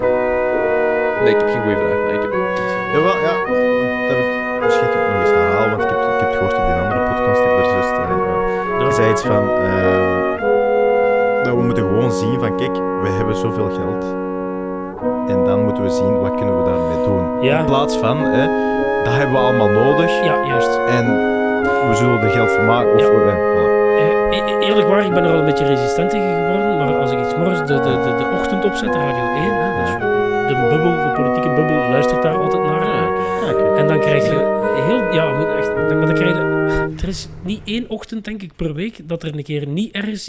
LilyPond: <<
  \new Staff \with { instrumentName = "trumpet" } { \time 4/4 \tempo 4 = 52 b'2 cis''4 dis''4 | f''4 fis''4 dis''4 cis''4 | dis''4 f''4 fis''2~ | fis''2.~ fis''8. gis''16~ |
gis''4.~ gis''16 fis''4 f''4 dis''16~ | dis''4.~ dis''16 f''2~ f''16 | fis''4 gis''4 fis''4 dis''4 | cis''4 dis''4 b'4 ais'4 | }
  \new Staff \with { instrumentName = "horn" } { \time 4/4 fis'4 gis'8 b'4 ais'8 b'4~ | b'4 cis''4 b'4 ais'8 gis'8 | fis'4 gis'4 ais'2~ | ais'4 b'2~ b'16 a'8 gis'16~ |
gis'8. c''4 cis''8 gis'4 ais'8 c''16~ | c''4.~ c''16 cis''2~ cis''16~ | cis''2.~ cis''8 b'8 | ais'2~ ais'8 gis'4 g'8 | }
  \new Staff \with { instrumentName = "trombone" } { \time 4/4 dis'2 fis'2 | gis'4 fis'2~ fis'8 e'8 | dis'8 cis'8 b4 cis'2~ | cis'4 dis'2.~ |
dis'8. gis'8 f'4 dis'8 f'8 g'8 gis'16~ | gis'1 | cis'4 f'4 fis'2~ | fis'4 dis'2. | }
  \new Staff \with { instrumentName = "tuba" } { \time 4/4 b8 ais8 gis4 fis4 b4 | ais8 gis8 ais4 b4 fis4 | b8 ais8 gis4 fis2~ | fis4 b2~ b8. c'16~ |
c'16 cis'8 gis4 ais8 c'8 cis'4 gis16~ | gis4.~ gis16 cis'4. b8. | ais4 b8 ais8 gis8 ais8 b4 | fis4 g4 gis4 dis4 | }
>>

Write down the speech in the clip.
Nee, ik heb geen goede vraag, maar ik heb... ik heb misschien wel- Jawel, ja, want dat heb ik... Misschien kan ik het nog eens herhalen, want ik heb, ik heb het gehoord op die andere podcast dat ik daar juist... je zei iets van... ehm, dat we moeten gewoon zien van, kijk, we hebben zoveel geld. En dan moeten we zien, wat kunnen we daarmee doen? Ja. In plaats van, hè, dat hebben we allemaal nodig. Ja, juist. En we zullen er geld voor maken. Of, eh, voilà. Eh, e- eerlijk waar, ik ben er al een beetje resistent tegen geworden, maar als ik iets morgens de, de, de, de ochtend opzet, Radio 1, hè, dat is zo de, de bubbel, de politieke bubbel, luistert daar altijd naar. Ja. En dan krijg je heel, ja, moet echt, maar dan krijg je, er is niet één ochtend, denk ik, per week dat er een keer niet ergens